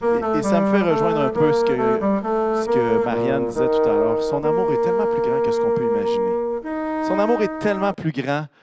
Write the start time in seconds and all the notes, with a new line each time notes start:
0.01 A#3
0.20 A3
0.42 G3
0.88 A3
1.34 A#3
1.76 A3
2.00 G3
2.22 A3
2.66 A#3
3.09 A#2
3.54 D#3
4.41 A#3
6.62 D#4